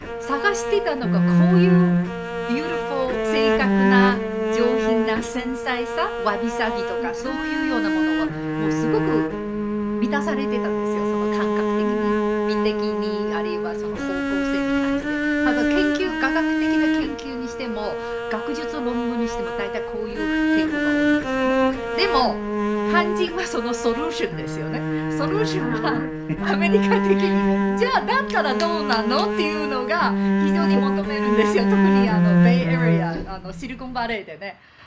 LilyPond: \new Staff \with { instrumentName = "cello" } { \time 4/4 \tempo 4 = 58 ais4 f4 ais4 a8 g8 | a4 ais2 dis'4 | dis4 gis2.~ | gis4. cis'4 d'4 dis'8~ |
dis'8 ais2. dis'8 | d'8 c'8 ais8 gis4 ais4 dis8~ | dis4. g4. gis4~ | gis4 g4 gis8 g8 f8 e8 | }